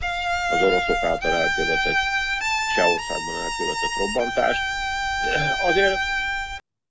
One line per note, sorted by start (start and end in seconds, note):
0.01 1.21 F5
1.21 2.40 G5
2.40 2.98 A5
2.98 4.18 A#5
4.19 6.59 G5